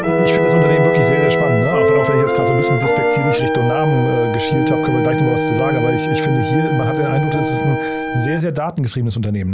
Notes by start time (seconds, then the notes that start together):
0.00 E3 B3 G#4 E5
1.68 A3 C4 A4
2.26 F4 F5
2.83 A#3 D4 A#4
3.36 D#4 G5
4.50 D#3
7.32 D#4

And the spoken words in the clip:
ich finde das Unternehmen wirklich sehr, sehr spannend. Ne? Auch, auch, wenn ich jetzt gerade so ein bisschen despektierlich Richtung Namen äh, geschielt habe, können wir gleich noch mal was zu sagen. Aber ich, ich finde hier, man hat den Eindruck, das ist ein sehr, sehr datengetriebenes Unternehmen.